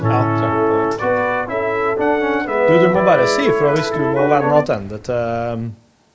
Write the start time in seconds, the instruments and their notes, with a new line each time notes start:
0.00 tuba A2, trombone C#4, horn E4, trumpet A4
0.51 tuba A3
0.98 tuba B3, trombone F#4, horn B4, trumpet D5
1.47 tuba C#4, trombone E4, horn A4, trumpet E5
1.97 trombone D4, tuba D4, trumpet F#5
2.20 trombone C#4
2.43 tuba G#3, trombone B3, horn B4, trumpet E5
2.69 tuba E3
2.94 tuba F#3, trombone E4, trumpet D5
3.17 tuba G#3
3.41 tuba A3, horn A4, trumpet C#5
3.66 trumpet B4
3.91 tuba E4, trumpet A4
4.15 tuba D4, trombone F#4, trumpet B4
4.39 tuba B3, trombone D4, trumpet C#5
4.54 trumpet D5